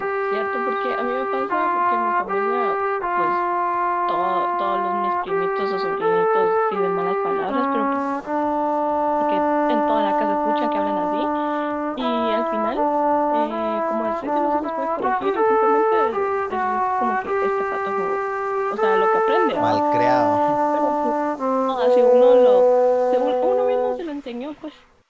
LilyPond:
\new Staff \with { instrumentName = "trombone" } { \time 4/4 \tempo 4 = 80 g'2 f'4 g'4 | f'2. g'4 | a'4 g'4 cis'4 d'4~ | d'1 |
e'4 d'4 e'4 d'8 e'8 | fis'16 g'16 a'4 g'8 fis'4 g'4~ | g'4 a'4 d'2~ | d'8 c'8 b2. | }